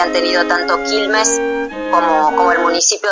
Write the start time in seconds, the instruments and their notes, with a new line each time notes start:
0.00 bassoon C4, viola D#4, horn G#4, trumpet D#5
0.56 bassoon C#4, viola C#4, trumpet F5
1.13 bassoon A#3, horn A#4, trumpet G5
1.68 bassoon G#3, viola D#4, horn C5, trumpet G#5
2.25 bassoon A#3, viola C#4, horn A#4, trumpet F#5
2.53 bassoon C4, viola D#4